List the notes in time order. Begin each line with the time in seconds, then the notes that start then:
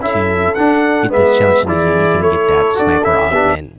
0.00 C#4 E4 A4 E5
0.54 D4 F#5
1.09 G#3 B3 B4 E5
1.65 E3 E4 G#4 D5
2.19 A3 A4 C#5
2.74 D4 F#4 D5
3.03 C#4 E4 E5
3.31 B3 D4 G4